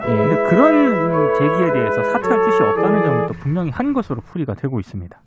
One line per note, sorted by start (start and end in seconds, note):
0.00 2.21 E4
0.00 2.20 B4
0.00 1.09 E5
0.07 1.13 G#3
1.11 1.67 A3
1.11 1.66 C#5
1.67 2.21 G#3
1.67 2.22 B4
2.21 2.75 F#3
2.21 2.75 A4
2.21 3.33 A4
2.21 2.76 C#5
2.75 3.29 E3
2.75 3.29 G#4
2.75 3.31 D5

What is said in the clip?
예. 근데 그런 제기에 대해서 사퇴할 뜻이 없다는 점을 또 분명히 한 것으로 풀이가 되고 있습니다.